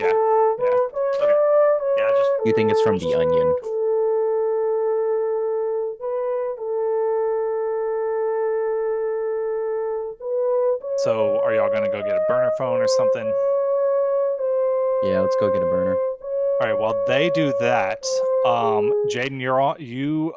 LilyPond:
\new Staff \with { instrumentName = "horn" } { \time 4/4 \tempo 4 = 100 a'4 b'8 cis''8 d''4 cis''4 | a'4 b'4 a'2~ | a'2 b'4 a'4~ | a'1~ |
a'4 b'4 cis''2 | dis''4 c''4 cis''2 | c''2. cis''4~ | cis''2 c''4 gis'4 | }